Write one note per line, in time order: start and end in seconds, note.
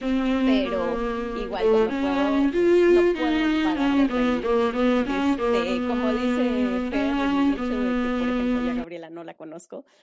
0.01 0.64 C4
0.64 1.58 A#3
1.59 1.89 A3
1.89 2.52 C#4
2.53 3.14 F4
3.14 3.76 D#4
3.76 4.07 C#4
4.09 4.41 B3
4.43 4.73 A#3
4.73 5.05 B3
5.06 5.37 C#4
5.38 5.66 A#3
5.66 6.91 B3
6.91 7.54 C#4
7.57 8.83 B3